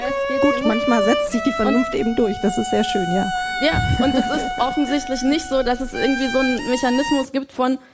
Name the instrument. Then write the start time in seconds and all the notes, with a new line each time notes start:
violin
0.00 C#5
0.61 D5
1.31 E5
1.97 F#5
5.93 G5
6.58 A#5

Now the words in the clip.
Weiß, geht's gut, manchmal setzt sich die Vernunft und, eben durch. Das ist sehr schön, ja. Ja, und es ist offensichtlich nicht so, dass es irgendwie so einen Mechanismus gibt von